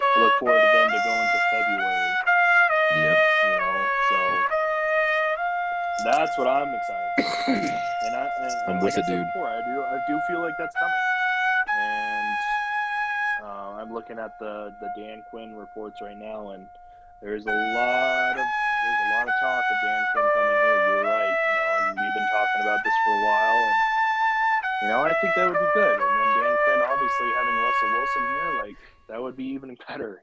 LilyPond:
\new Staff \with { instrumentName = "trumpet" } { \time 4/4 \tempo 4 = 67 cis''8 dis''8 f''4 fis''8 f''8 dis''4 | cis''4 dis''4 f''2~ | f''1 | fis''4 gis''2 f''4~ |
f''2.~ f''8 fis''8~ | fis''8 gis''4 fis''4 d''4 e''8~ | e''8 fis''4 a''2 fis''8 | e''8 d''8 cis''8 d''8 cis''2 | }